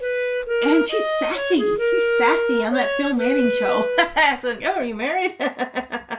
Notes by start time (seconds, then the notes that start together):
0.00 B4
0.46 A#4
0.89 D#5
1.34 C#5
1.57 G#4
1.77 A#4
2.70 C#5
3.16 B4